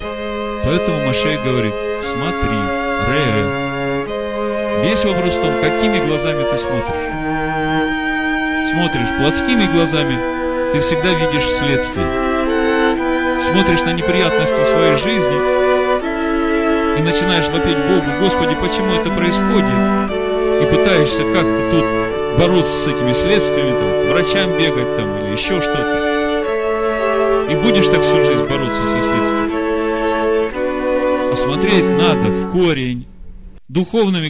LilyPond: <<
  \new Staff \with { instrumentName = "violin" } { \time 4/4 \tempo 4 = 59 dis''2 f''2 | dis''4 f''4 d''8 cis''16 g''4~ g''16~ | g''2~ g''8. fis''4 e''16~ | e''16 fis''8 g''4 fis''8 e''8 d''4 e''16~ |
e''8. fis''2 e''4 d''16~ | d''8. cis''4 d''2~ d''16~ | d''4 fis''4 e''4 d''4 | e''4 cis''4 b'4 a'4 | }
  \new Staff \with { instrumentName = "violin" } { \time 4/4 c''2 cis''2 | c''2 ais'2~ | ais'4.~ ais'16 b'2 g'16~ | g'16 a'8 b'4 c''4 b'4 a'16~ |
a'4.~ a'16 b'2 a'16~ | a'1~ | a'4 d''4 cis''4 a'4 | b'4 a'4 fis'2 | }
  \new Staff \with { instrumentName = "viola" } { \time 4/4 gis'1~ | gis'4 f'4.~ f'16 dis'4~ dis'16~ | dis'8. e'2 dis'4 e'16~ | e'4.~ e'16 a'8 g'8 fis'4 e'16~ |
e'8. d'2 b4 fis'16~ | fis'8. e'4 fis'2~ fis'16~ | fis'4 a'4. g'8 fis'4 | e'2 d'4 cis'4 | }
  \new Staff \with { instrumentName = "cello" } { \time 4/4 gis2 cis'4 cis4 | gis4 a4 ais4 dis8. dis'16~ | dis'8. cis'4 b2 c'16~ | c'8. b4 a4 b4 cis'16~ |
cis'8. d'8 cis'8 b8 a8 g4 a16~ | a8. a,4 d2~ d16~ | d4 d'4 a4 d4 | gis4 a4 b4 fis4 | }
>>